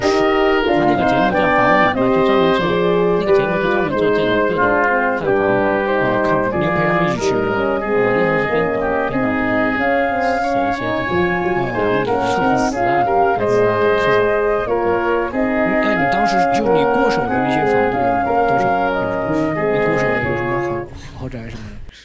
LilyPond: <<
  \new Staff \with { instrumentName = "flute" } { \time 4/4 \tempo 4 = 92 dis''4 f''4 g''4 dis''4 | d''2 c''2 | b'4 c''4 d''4 dis''4~ | dis''2. f''4~ |
f''8 gis''2 fis''4 f''8~ | f''8 dis''2 cis''4 dis''8~ | dis''8 f''4 fis''2 f''8~ | f''4 dis''2 cis''4 | }
  \new Staff \with { instrumentName = "oboe" } { \time 4/4 ais'4. c''8 d''4 c''4~ | c''4 b'4 c''4 f'4 | g'2 gis'4 ais'4 | gis'4. g'8 gis'2 |
cis''2 c''8 ais'4 gis'8 | ais'8 c''2 ais'4 gis'8~ | gis'4. ais'4 gis'4. | ais'2 gis'2 | }
  \new Staff \with { instrumentName = "horn" } { \time 4/4 g'4 f'8 dis'8 d'4 g'4 | gis'4 g'8 f'8 dis'4 d'8 c'8 | d'4 dis'4 f'4 dis'8 cis'8 | c'4 cis'4 dis'4 cis'8 c'8 |
cis'8 dis'8 f'4 dis'8 cis'8 dis'8 f'8 | g'8 gis'2 f'4 dis'8~ | dis'8 cis'2 dis'8 c'8 cis'8~ | cis'2 c'4 f'4 | }
  \new Staff \with { instrumentName = "tuba" } { \time 4/4 dis'4 d'8 c'8 b4 c'4 | f4 g4 gis2 | g2 f4 g4 | gis4 ais4 c'4 cis'4~ |
cis'4 f8 fis8 gis8 ais8 c'8 cis'8~ | cis'8 gis2 ais4 c'8~ | c'8 cis'4 ais4 c'8 gis8 cis'8 | ais8 fis4 dis8 gis4 cis4 | }
>>